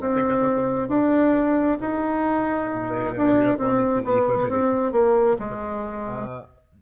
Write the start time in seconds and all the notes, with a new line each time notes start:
0.00 C4
0.88 D4
1.80 D#4
3.17 D4
3.58 C4
4.04 B3
4.48 C4
4.91 A#3
5.38 G#3